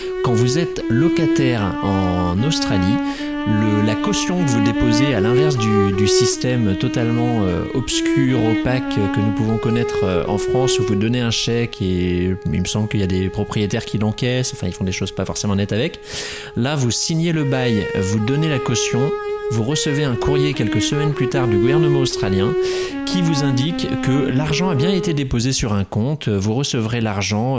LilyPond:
\new Staff \with { instrumentName = "viola" } { \time 4/4 \tempo 4 = 76 fis'4 e'4 d'4 cis'4 | d'4. cis'8 d'8 fis'8 g'8 fis'8 | dis'2 e'8 dis'8 cis'4 | gis'4 fis'4 gis'2~ |
gis'1~ | gis'2 ais'4 gis'4~ | gis'4 ais'8 fis'8 dis'8 gis'16 fis'16 f'4 | fis'4 cis'4 c'4 gis4 | }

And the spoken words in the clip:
Quand vous êtes locataire en Australie, le, la caution que vous déposez à l'inverse du, du système totalement euh, obscur, opaque que nous pouvons connaître euh, en France où vous donnez un chèque et il me semble qu'il y a des propriétaires qui l'encaissent, enfin ils font des choses pas forcément nettes avec. Là vous signez le bail, vous donnez la caution vous recevez un courrier quelques semaines plus tard du gouvernement australien qui vous indique que l'argent a bien été déposé sur un compte, vous recevrez l'argent